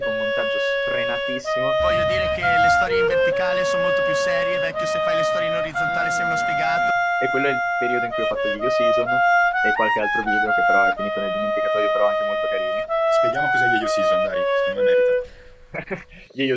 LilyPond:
\new Staff \with { instrumentName = "clarinet" } { \time 4/4 \tempo 4 = 126 cis''2. dis''4~ | dis''4 f''4 ais'8 c''8 cis''4~ | cis''2 dis''2 | f''1~ |
f''4 dis''8 cis''8 dis''4 f''4 | fis''8 ais''8 gis''8 fis''8 f''4 dis''4~ | dis''2. e''4 | fis''4 dis''4 cis''4 b'4 | }